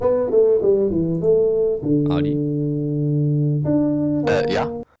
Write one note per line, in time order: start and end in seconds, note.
0.01 0.30 B3
0.30 0.60 A3
0.61 0.90 G3
0.90 1.20 E3
1.21 1.81 A3
1.82 3.64 D3
3.64 4.23 D4
4.23 4.83 A#3